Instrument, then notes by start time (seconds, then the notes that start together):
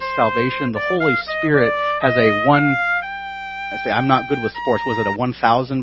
trumpet
0.00 C5
0.74 D5
0.99 F5
1.27 D#5
1.53 D5
2.00 D#5
2.52 F5
3.02 G5
4.54 A#5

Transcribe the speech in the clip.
to salvation, the Holy Spirit has a one I say I'm not good with sports. Was it a 1,000